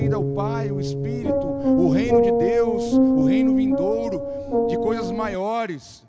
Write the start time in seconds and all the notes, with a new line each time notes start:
0.00 C#3
1.24 C#4
1.63 C4
2.08 A#3
2.91 C4
3.69 C#4
4.51 A#3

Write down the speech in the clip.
ainda o Pai, o Espírito, o reino de Deus, o reino vindouro, de coisas maiores,